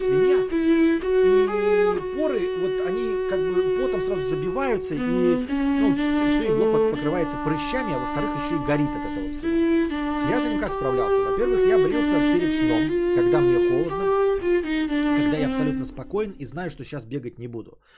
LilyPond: \new Staff \with { instrumentName = "viola" } { \time 4/4 \tempo 4 = 121 fis'4 e'4 fis'4 gis'4 | fis'1~ | fis'2 b4 cis'4 | d'4 a4 d'2~ |
d'2. e'4 | d'4. g'4. fis'4 | d'4 dis'4 f'2 | g'4 f'8 dis'8 d'4 c'4 | }